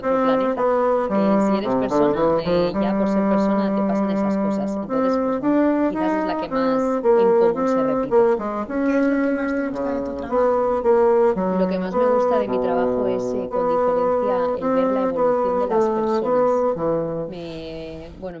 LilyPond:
\new Staff \with { instrumentName = "bassoon" } { \time 4/4 \tempo 4 = 111 c'4 b4 g4 c8 d8 | e8 f8 g2.~ | g4 c'4 d'4 dis'4 | c'4 ais4 c'4 ais8 gis8 |
cis'2 cis4 b4 | ais4 fis4 b4 b,4~ | b,4 b2 c'4 | b4 a4 b4 e4 | }